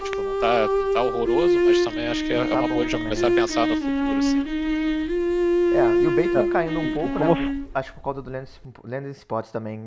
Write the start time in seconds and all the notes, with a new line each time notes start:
0.00 G4
1.25 F4
1.88 D#4
3.16 F4
3.49 D#4
3.81 C#4
4.45 D#4
5.08 F4
6.66 D#4
7.01 C#4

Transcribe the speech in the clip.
Tipo, não tá, não tá horroroso, mas também acho que é, Não é tá uma boa de já também, começar a né? pensar no futuro, sim. É, e o Bateman É, caindo um e- e pouco, como né? Acho que por causa do landing spots também.